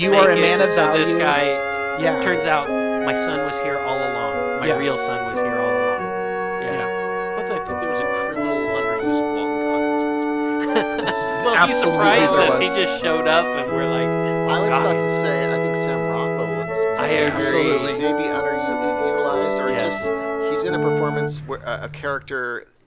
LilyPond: <<
  \new Staff \with { instrumentName = "trumpet" } { \time 4/4 \tempo 4 = 90 dis''2 f''4 fis''4 | gis''8 fis''8 f''2 fis''4 | d''4 cis''2~ cis''8 d''8~ | d''8 e''4 fis''2~ fis''8 |
g''8 a''4 g''4 fis''4 dis''8~ | dis''8 e''2.~ e''8~ | e''2. fis''4~ | fis''4 e''2 fis''4 | }
  \new Staff \with { instrumentName = "horn" } { \time 4/4 c''2 cis''2 | dis''4 cis''2. | b'4 ais'2~ ais'8 b'8~ | b'8 a'2.~ a'8~ |
a'4. b'4 cis''4 b'8~ | b'1~ | b'4 cis''8 d''8 a'2 | b'2 a'2 | }
  \new Staff \with { instrumentName = "trombone" } { \time 4/4 gis'2. ais'4 | gis'2. fis'4~ | fis'1~ | fis'8 e'4 d'2~ d'8~ |
d'8 e'4 d'4 cis'4 fis'8~ | fis'8 gis'2.~ gis'8~ | gis'4 a'4 e'8 cis'8 d'4~ | d'2 cis'4 a4 | }
  \new Staff \with { instrumentName = "tuba" } { \time 4/4 gis2 cis'4 c'8 ais8 | c'4 cis'4. b8 ais4 | b4 fis2~ fis8 b8 | cis'8 d'8 cis'8 d'2~ d'8~ |
d'8 cis'4 b4 ais4 b8~ | b8 e2.~ e8~ | e4 a8 b8 cis'8 a8 d'8 cis'8 | b8 a8 g4 a4 d4 | }
>>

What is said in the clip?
you make are a it, man and of so value This guy yeah turns out my son was here all along. My Yeah. real son was here all along. Yeah. yeah Plus, I think there was a criminal underuse of Walton Goggins in this movie. Well, he surprised us. He just showed up, and we're like, Walton I "Wow, was about to say, I think Sam Rockwell was I maybe- agree. Absolutely. maybe underutilized, or Yes. just he's in a performance where a, a character